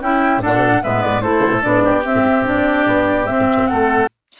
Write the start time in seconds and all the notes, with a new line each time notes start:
0.00 C#4 E4 G5
0.41 D4 A4 F#5
0.83 G#3 B3 B4 E5
1.02 D5
1.21 A3 E4 A4 C5
1.61 B3 D4 D5
1.84 G4
2.04 C4 E5
2.44 D4 D5
2.86 B3
3.26 C4 E5
3.67 A3 A4 F#5